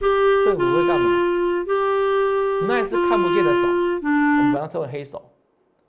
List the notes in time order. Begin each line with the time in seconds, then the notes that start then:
0.01 G4
0.56 F4
1.65 G4
2.91 F4
4.01 D4